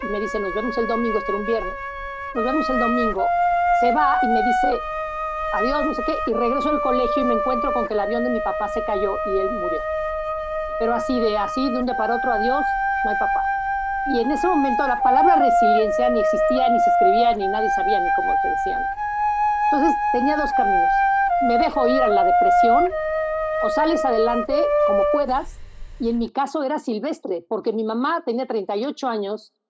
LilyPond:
\new Staff \with { instrumentName = "flute" } { \time 4/4 \tempo 4 = 76 cis''2. dis''4 | f''4 fis''4 dis''2 | d''2 dis''2~ | dis''2. g''4~ |
g''2 gis''4 g''8 f''8 | dis''4 f''4 g''2 | gis''2 g''4 f''8 dis''8 | f''4 dis''2 d''4 | }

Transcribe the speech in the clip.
y me dice, nos vemos el domingo, este era un viernes, nos vemos el domingo. Se va y me dice, adiós, no sé qué, y regreso al colegio y me encuentro con que el avión de mi papá se cayó y él murió. Pero así de, así de un día para otro, adiós, no hay papá. Y en ese momento la palabra resiliencia ni existía, ni se escribía, ni nadie sabía ni cómo se decían. Entonces tenía dos caminos. Me dejo ir a la depresión o sales adelante como puedas. Y en mi caso era silvestre, porque mi mamá tenía 38 años,